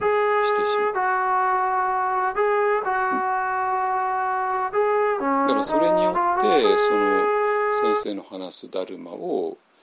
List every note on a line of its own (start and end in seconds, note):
0.00 0.94 G#4
0.94 2.35 F#4
2.35 2.82 G#4
2.84 4.72 F#4
4.72 5.20 G#4
5.20 5.67 C#4
5.67 6.14 D#4
6.14 6.36 F4
6.36 6.60 F#4
6.63 8.03 G#4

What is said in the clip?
してしまう。だからそれによってその先生の話すダルマを